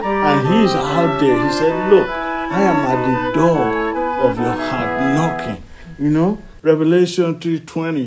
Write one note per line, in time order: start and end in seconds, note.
0.00 0.43 G3
0.00 1.28 G4
0.00 0.43 D5
0.00 0.41 A#5
0.43 0.85 C4
0.43 0.85 D#5
0.43 0.63 A5
0.63 0.84 G5
0.85 1.24 C#4
0.85 1.25 E5
0.85 2.08 A5
1.24 1.65 D4
1.24 1.67 F4
1.24 1.45 D5
1.46 1.65 C5
1.65 2.06 D#4
1.65 2.08 F#4
1.65 2.47 B4
2.06 2.47 E4
2.06 2.91 E4
2.06 2.49 G#5
2.49 2.91 C#4
2.49 2.89 C#5
2.49 3.31 A5
2.89 3.10 D#4
2.89 3.10 F#4
2.89 3.51 B4
3.10 3.31 B3
3.10 3.29 D#4
3.29 4.12 E4
3.29 3.53 E4
3.29 3.52 G#5
3.52 3.93 A3
3.52 3.94 C#5
3.52 3.72 F#5
3.72 3.83 G#5
3.85 3.92 A5
3.92 4.34 B3
3.92 4.35 B4
3.92 4.33 G#5
4.15 4.34 C#4
4.34 4.74 B2
4.34 4.75 D#4
4.34 4.56 A4
4.34 4.57 F#5
4.57 5.59 G#4
4.57 5.59 E5
4.74 5.57 E3
4.74 5.58 B3